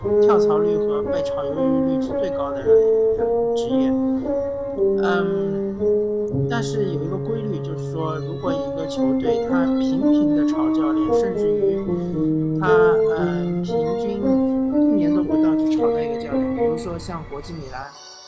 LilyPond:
\new Staff \with { instrumentName = "tuba" } { \time 4/4 \tempo 4 = 114 gis2 cis'4 c'4 | cis'4 a4 ais4 c'4 | cis'4 g2 gis4 | cis1 |
cis'4 c'8 ais8 c'4 d'4 | dis'4 ais8 gis8 g8 f8 dis4 | a4 f4 ais4 c'4 | d'4 dis'4 ais4 c'8 ais8 | }